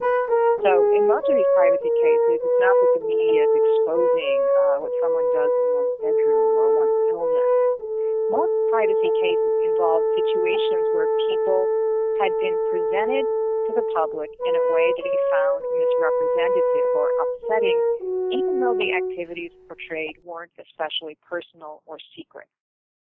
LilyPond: \new Staff \with { instrumentName = "horn" } { \time 4/4 \tempo 4 = 100 b'8 ais'8 gis'4 cis''4 ais'4 | b'4 a'4. b'8 cis''4 | b'2 a'2 | b'4 a'2.~ |
a'1~ | a'1 | b'4 cis''4 b'2~ | b'4 ais'4 fis'2 | }